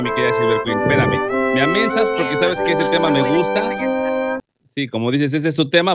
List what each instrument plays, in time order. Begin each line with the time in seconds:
0.00 tuba A3, trombone E4, horn A4, trumpet C5
0.65 tuba B3, trombone D4, horn G4, trumpet D5
1.29 tuba C4, trombone C4, trumpet E5
1.89 tuba A3, horn A4, trumpet F#5
2.52 tuba G3, trombone D4, horn B4, trumpet G5
3.77 tuba C4, trombone D#4, horn C5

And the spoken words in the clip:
mi querida Silver Queen. Espérame. Me amensas Sí, porque sabes que ese tema me gusta. Sí, como dices, ese es tu tema.